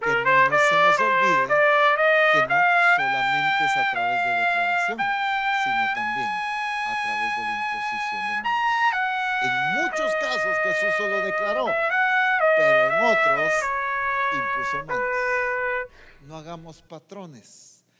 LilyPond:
\new Staff \with { instrumentName = "trumpet" } { \time 4/4 \tempo 4 = 121 ais'8 c''8 d''4 c''4 d''4 | dis''4 f''4 g''2 | f''2 g''2 | gis''1~ |
gis''4 ais''4 fis''2 | dis''2.~ dis''8 e''8 | fis''4 dis''4 e''4 dis''8 cis''8~ | cis''2 b'2 | }